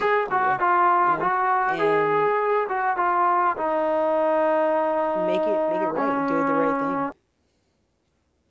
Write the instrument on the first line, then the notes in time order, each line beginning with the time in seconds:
trombone
0.00 G#4
0.30 F#4
0.59 F4
1.20 F#4
1.78 G#4
2.69 F#4
2.96 F4
3.57 D#4
5.96 C#4